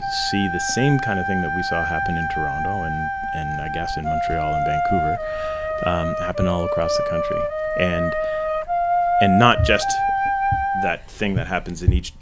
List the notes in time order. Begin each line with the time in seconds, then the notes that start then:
0.00 G5
4.04 F5
5.16 D#5
6.34 D5
7.48 D#5
8.66 F5
9.51 D#5
9.80 G5